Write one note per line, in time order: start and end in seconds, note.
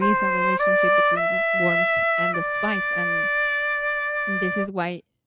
0.00 0.58 C5
0.58 1.16 D5
1.16 2.33 E5
2.33 4.68 D5